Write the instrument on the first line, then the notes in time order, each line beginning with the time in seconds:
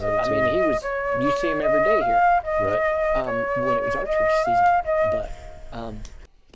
flute
0.00 D#5
0.81 C#5
1.62 D#5
2.01 F5
2.43 D#5
3.25 C#5
4.05 D#5
4.43 F5
4.84 D#5